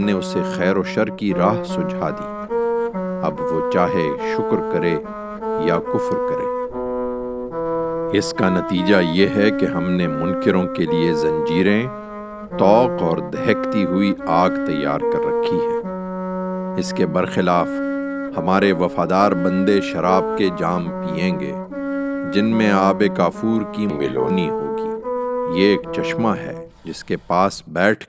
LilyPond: \new Staff \with { instrumentName = "bassoon" } { \time 4/4 \tempo 4 = 72 fis4. f8 fis8 gis8 ais8 fis8 | b4 a4 gis8 a8 b4 | b,4 e4 e'8 dis'8 cis'4 | c'4 ais4 gis4 f4 |
c'4 cis'4 ais4 fis4~ | fis4 cis'4 cis4 cis'4 | a8 gis8 fis4 cis'4 fis4 | gis4 a4 b4 e4 | }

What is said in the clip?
نے اسے خیر و شر کی راہ سجھا دی۔ اب وہ چاہے شکر کرے یا کفر کرے۔ اس کا نتیجہ یہ ہے کہ ہم نے منکروں کے لیے زنجیریں، توق اور دہکتی ہوئی آگ تیار کر رکھی ہے۔ اس کے برخلاف ہمارے وفادار بندے شراب کے جام پئیں گے، جن میں آب کافور کی ملونی ہوگی۔ یہ ایک چشمہ ہے۔ جس کے پاس بیٹھ